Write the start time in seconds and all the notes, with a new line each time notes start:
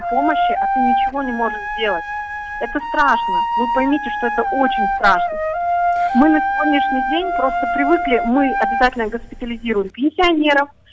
0.00 F5
0.55 G5
1.15 G#5
2.79 A#5
3.89 G#5
4.44 G5
4.99 F5
5.27 D#5
5.53 F5
6.08 G5
7.19 F5
8.33 G5